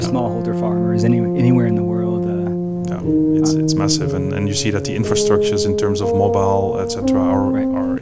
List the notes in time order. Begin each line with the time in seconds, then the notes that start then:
0.00 F3
3.03 D#3
3.98 C#3
5.03 G#3
6.00 A#3
7.01 C4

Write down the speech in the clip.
Yeah. smallholder farmers any, anywhere in the world. Uh, Yeah, it's Ah. it's massive, and and you see that the infrastructures in terms of mobile, etc., are Right. are